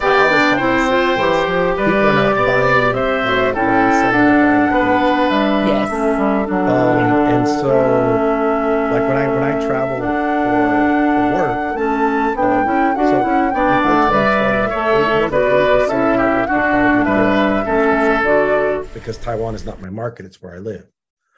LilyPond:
<<
  \new Staff \with { instrumentName = "flute" } { \time 4/4 \tempo 4 = 102 g''2. d''4~ | d''4 e''4 g''4 fis''4~ | fis''4 e''2 fis''4~ | fis''4 e''2.~ |
e''4 fis''2. | a''4 g''4 fis''4 g''8 fis''8 | e''2 d''4 e''4 | fis''4 e''2 d''4 | }
  \new Staff \with { instrumentName = "oboe" } { \time 4/4 d''4 c''2 b'4 | d''4 c''4 a'2 | b'2 a'2~ | a'1~ |
a'1~ | a'2. d''4~ | d''4 cis''4 b'4 a'8 g'8 | fis'4 b'4 a'2 | }
  \new Staff \with { instrumentName = "clarinet" } { \time 4/4 g'8 d'8 e'8 f'8 g'2~ | g'4. fis'8 e'4 d'4~ | d'2 cis'4 d'4~ | d'4 cis'2.~ |
cis'4 d'2. | cis'4 d'8 e'8 fis'8 e'8 d'4 | b'4 a'4 fis'4 e'4 | d'2 cis'4 fis'4 | }
  \new Staff \with { instrumentName = "bassoon" } { \time 4/4 b4 c'4 e8 f8 g4 | b4 c'4 cis'4 d'4 | b4 g4 a8 g8 fis8 e8 | d4 a2.~ |
a4 d'2. | a4 b8 cis'8 d'8 cis'8 b8 a8 | g4 a4 b4 cis'4 | d'4 g4 a4 d4 | }
>>